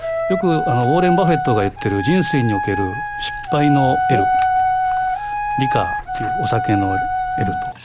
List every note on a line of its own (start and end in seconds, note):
0.00 0.41 E5
0.41 1.69 F#5
1.76 3.45 G#5
3.45 5.15 F#5
5.15 6.01 G#5
6.05 7.72 F#5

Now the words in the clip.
よくあのウォーレン・バフェットが言ってる人生における失敗の L、リカーっていうお酒の L と、